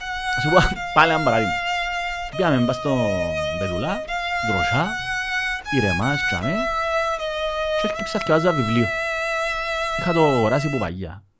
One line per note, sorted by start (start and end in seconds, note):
0.00 0.75 F#5
0.75 2.31 F5
2.32 4.07 D#5
4.07 4.83 F5
4.83 5.61 F#5
5.65 6.01 G#5
6.01 6.40 F#5
6.42 7.19 E5
7.19 7.95 D#5
7.95 10.87 E5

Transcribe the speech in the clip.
ας σου πω πάλι ένα παράδειγμα. Πήγαμε πας στο Μπεδουλά, δροσιά, ηρεμάς, τσάμε, και έρχεψα και βάζα βιβλίο. Είχα το αγοράσει από παγιά.